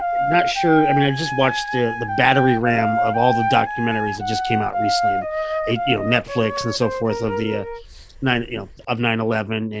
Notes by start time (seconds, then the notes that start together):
0.00 F5
0.54 G5
1.05 G#5
2.08 G5
2.62 F5
3.13 G5
3.65 G#5
4.18 F#5
4.71 F5
5.21 D#5
5.75 F5
5.96 D#5
6.26 C#5
6.79 C5
7.06 A#4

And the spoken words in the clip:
not sure. I mean, I just watched the the battery ram of all the documentaries that just came out recently, and you know Netflix and so forth of the uh, nine, you know, of 9-11.